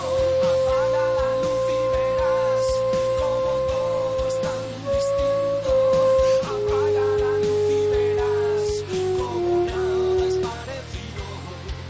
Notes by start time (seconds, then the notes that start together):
0.00 C5
4.83 C#5
5.62 C5
6.46 G#4
8.87 F#4
9.29 F4
9.70 F#4